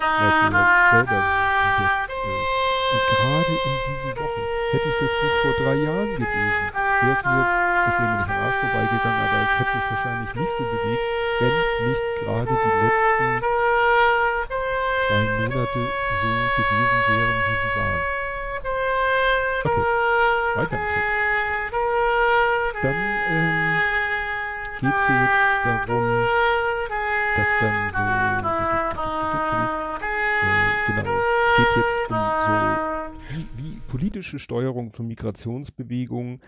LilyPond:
\new Staff \with { instrumentName = "oboe" } { \time 4/4 \tempo 4 = 58 dis'8 f'8 g'4 c''2 | ais'2 gis'8 g'8 f'4 | g'2 ais'2 | a'4 ais'4 c''4 cis''4~ |
cis''2 c''4 ais'4 | gis'4 ais'4 gis'2 | g'4 ais'4 gis'4 fis'8 e'8 | dis'4 gis'4 ais'4 dis'4 | }